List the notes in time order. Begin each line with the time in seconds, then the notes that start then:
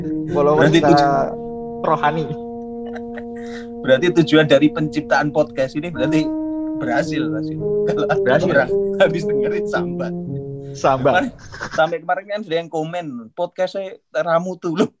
0.00 D#3
0.29 F3
0.53 G3
0.83 D#3
1.09 A#3
5.95 D#4
7.03 D#3
7.59 G#3
8.12 G3
8.39 F3
8.67 G3
9.20 G#3
9.73 F3
10.26 C#3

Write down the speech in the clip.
follower Berarti kita rohani. Berarti tujuan dari penciptaan podcast ini berarti berhasil. Yul. Kalau Berhasil. orang habis dengerin sambat. Sambat. Kemarin, sampai kemarin kan ada yang komen podcastnya ramu tuh loh.